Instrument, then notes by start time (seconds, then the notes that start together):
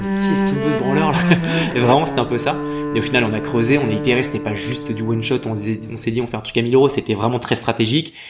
cello
0.00 G3
0.54 A3
0.82 G3
1.12 F3
1.40 E3
1.74 D3
1.98 C#3
2.26 D3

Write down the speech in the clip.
mais qui est-ce qui me veut ce branleur là? Et vraiment c'était un peu ça. Et au final on a creusé, on a itéré, c'était pas juste du one shot, on s'est dit on fait un truc à 1000 euros, c'était vraiment très stratégique.